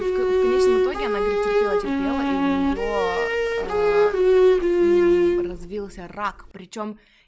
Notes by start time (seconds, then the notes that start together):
0.00 F#4
0.94 G#4
1.84 C#4
2.76 A#4
3.69 G#4
4.13 F#4
4.60 F4